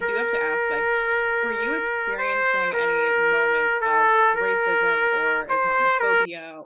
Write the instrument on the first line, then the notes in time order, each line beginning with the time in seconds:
trumpet
0.00 A#4
2.18 C5
2.73 A#4
3.81 A4
4.35 A#4
5.49 C5
5.99 A#4